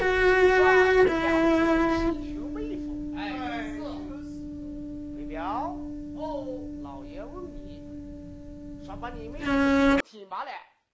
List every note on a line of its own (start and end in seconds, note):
0.00 1.05 F#4
1.07 2.10 E4
2.10 9.46 D4
9.46 9.99 C#4